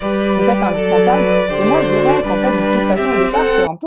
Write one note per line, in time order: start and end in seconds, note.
0.00 0.74 G3
0.00 0.72 G4
0.00 0.74 B4
0.00 2.95 D5
0.72 1.48 F#3
0.72 1.46 A4
0.72 1.11 A4
1.11 1.48 B4
1.48 2.23 D3
1.48 1.85 G4
1.48 2.22 C5
1.85 2.23 F#4
2.22 2.97 G3
2.22 2.97 D4
2.22 2.95 B4
2.95 3.67 C4
2.95 3.32 G4
2.95 3.32 E5
3.32 3.67 A4
3.32 3.67 F#5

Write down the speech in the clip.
Donc ça, c'est indispensable. Et moi, je dirais qu'en fait, de toute façon, au départ, tu es un peu